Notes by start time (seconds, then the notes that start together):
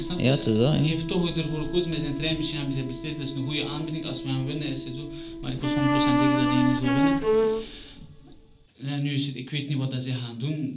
0.00 E4
5.62 D4
6.82 C#4
7.22 A3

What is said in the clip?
Snap? Ja, het is dat, ja. Hij heeft toch ervoor gekozen met zijn trein. Misschien hebben ze beslist, dat is een goede aanbieding. Als we gaan winnen, is het zo. Maar ik was 100% zeker dat hij niet zou winnen. En nu is het, ik weet niet wat dat ze gaan doen.